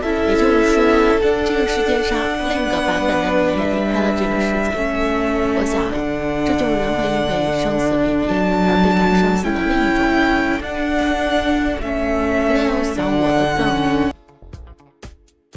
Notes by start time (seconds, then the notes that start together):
0.00 C#4 E4 A4 E5
1.21 D4 F#5
2.38 B3 B4
3.53 G3 E5
4.73 A3 C#4 A4
5.89 D3 D4 F#5
8.27 F#3 A5
9.43 C#4 E4 G5
10.59 D4 F#5
11.79 A3 C#4 E5
12.95 D3 D4 F#5
13.56 C#4